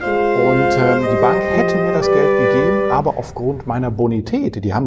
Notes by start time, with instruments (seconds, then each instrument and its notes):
0.00 tuba G#3, horn F4, violin C5, trumpet F5
1.02 tuba G3, horn G4, trumpet D#5
1.51 tuba F3
2.00 tuba G3, violin B4, trumpet D5